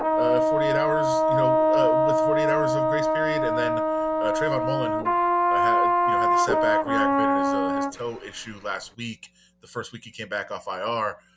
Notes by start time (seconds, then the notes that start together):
0.00 D#4
5.05 F4
6.51 D#4
6.85 C#4